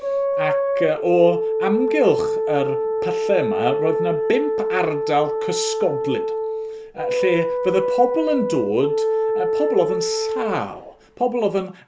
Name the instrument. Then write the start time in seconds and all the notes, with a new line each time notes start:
horn
0.00 C#5
0.95 A4
6.96 B4
8.79 A4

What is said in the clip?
ac o amgylch yr pyllau yma, roedd yna bimp ardal cysgodlyd, uh, lle fydde pobl yn dod, pobl oedd yn sal, pobl oedd yn